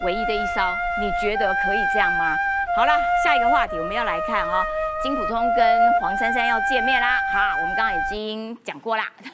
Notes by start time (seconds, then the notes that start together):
0.00 F5
1.33 G5
2.66 F5
3.66 D#5
5.34 F5
5.99 G5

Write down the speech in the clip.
唯一的一艘，你觉得可以这样吗？好啦，下一个话题我们要来看哈、金普聪跟黄珊珊要见面啦。哈，我们刚刚已经讲过啦，